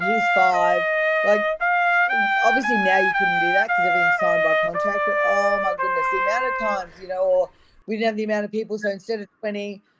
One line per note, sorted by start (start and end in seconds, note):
0.00 0.52 F5
0.53 1.57 D#5
1.59 2.09 F5
2.09 2.61 G5
2.62 3.13 G#5
3.13 3.65 G5
3.67 4.18 F5
4.18 4.70 D#5
4.74 5.77 D5
5.77 6.82 C5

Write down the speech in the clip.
Here's five. Like, obviously now you couldn't do that because everything's signed by contract. But oh my goodness, the amount of times, you know, or we didn't have the amount of people, so instead of twenty,